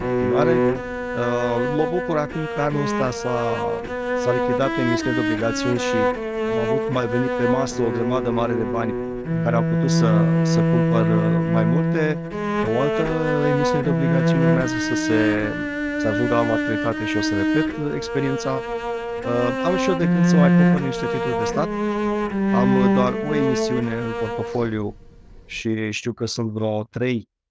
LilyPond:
\new Staff \with { instrumentName = "cello" } { \time 4/4 \tempo 4 = 78 b,4 b2 ais8 gis8 | ais4 b4 e'8 dis'8 cis'8 b8 | a4 b4 b,2 | e1 |
gis8 a8 b4 e4 dis'4 | d'2 dis'4 ais4~ | ais4 c'4 f4 ais4 | gis4 g4 a4 ais4 | }